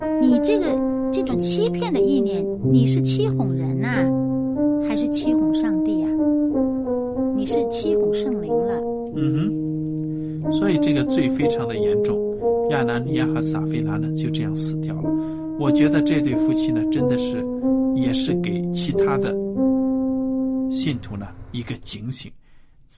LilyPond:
\new Staff \with { instrumentName = "tuba" } { \time 4/4 \tempo 4 = 92 dis'8 d'8 c'4 f4 g4 | c2 c'4 d'4 | dis'4. d'8 c'8 b8 c'8 ais8 | gis4 ais4 dis2 |
dis'8 d'8 c'8 ais8 gis4 ais4 | dis2. dis'4 | d'4 dis'4 b4 c'4 | f4 g4 c'2 | }